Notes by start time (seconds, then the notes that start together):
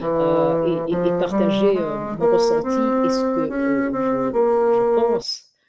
0.00 E3
0.90 F3
1.30 G3
1.73 G#3
2.19 A#3
2.62 C4
3.48 C#4
3.91 C4
4.32 A#3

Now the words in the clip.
euh, et, et- et partager euh, mon ressenti et ce que je, je pense.